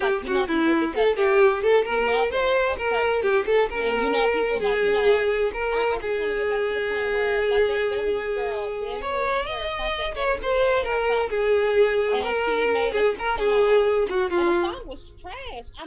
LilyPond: \new Staff \with { instrumentName = "violin" } { \time 4/4 \tempo 4 = 130 g'8 fis'8 e'4 a'8 g'4 a'8 | ais'4 c''4 ais'4 g'8 a'8 | ais'2 gis'2 | ais'4 gis'2.~ |
gis'2.~ gis'8 cis''8~ | cis''8 dis''4. cis''8 c''4 ais'8~ | ais'8 gis'2 ais'4. | gis'8 ais'8 gis'4. fis'8 f'4 | }